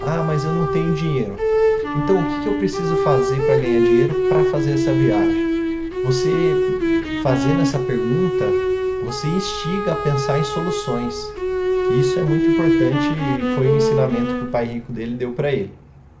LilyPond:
\new Staff \with { instrumentName = "viola" } { \time 4/4 \tempo 4 = 132 g'2. a'4 | d'2 g'4. a'8 | f'4 fis'4 e'2~ | e'4 fis'2 e'8 dis'8 |
cis'4 fis'2. | gis'1~ | gis'4 fis'2 e'4~ | e'8 d'8 cis'8 b8 a4 b4 | }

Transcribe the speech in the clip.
Ah, mas eu não tenho dinheiro. Então o que, eu preciso fazer para ganhar dinheiro para fazer essa viagem? Você fazendo essa pergunta, você instiga a pensar em soluções. Isso é muito importante e foi um ensinamento que o pai rico dele deu para ele.